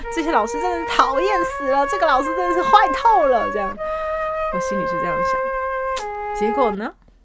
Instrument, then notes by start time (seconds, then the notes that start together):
flute
0.03 A#4
1.12 C5
1.49 C#5
2.23 C5
2.98 C#5
3.77 D#5
4.52 C5
5.98 G#4